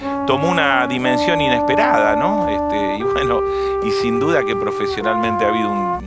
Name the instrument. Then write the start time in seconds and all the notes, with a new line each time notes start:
trombone
0.00 C#4
1.00 D4
3.00 G4
5.01 F4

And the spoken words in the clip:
tomó una dimensión inesperada, ¿no? Este, y bueno, y sin duda que profesionalmente ha habido un,